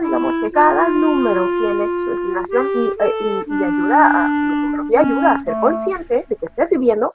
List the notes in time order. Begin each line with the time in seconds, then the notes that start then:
0.00 E4
0.52 F4
2.48 G4
2.96 A4
3.46 D4
4.92 C#4
5.43 A3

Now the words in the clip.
digamos que cada número tiene su inclinación y, eh, y, ayuda a, y el número y ayuda a ser consciente de que estés viviendo